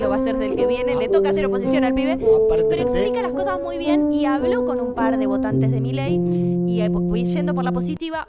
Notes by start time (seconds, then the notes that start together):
0.00 C4
0.57 B3
1.08 G3
1.63 C4
2.22 A3
2.77 B3
3.33 C#4
3.84 D4
4.40 B3
4.98 C4
5.50 C3
6.05 F3